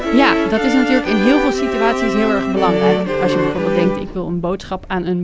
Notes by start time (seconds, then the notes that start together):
0.00 C#4 E4 A4 E5
0.50 D4 F5
1.03 B3 G4 G5
1.52 C4 E5
2.54 F#3 A4 D5
2.81 A3
3.04 D3 D4 G4 C5
3.29 F#4
3.54 G3 G4 B4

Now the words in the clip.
Ja, dat is natuurlijk in heel veel situaties heel erg belangrijk. Als je bijvoorbeeld denkt, ik wil een boodschap aan een